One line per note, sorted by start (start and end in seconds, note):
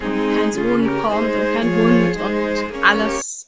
0.00 0.54 G#3
0.00 0.52 C4
0.00 0.55 D#4
0.00 0.80 G#4
0.54 1.08 C#3
0.54 1.09 C#4
0.54 0.81 F4
0.81 1.08 G4
0.81 1.10 A#4
1.09 1.62 G#3
1.09 1.61 D#4
1.09 2.98 G#4
1.09 1.60 C5
1.60 2.16 F3
1.60 2.14 F4
1.60 2.15 C#5
2.14 2.69 G#3
2.14 2.68 D#4
2.14 2.71 C5
2.69 3.22 A#3
2.69 3.22 C#4
2.69 3.22 C#5
2.98 3.22 G4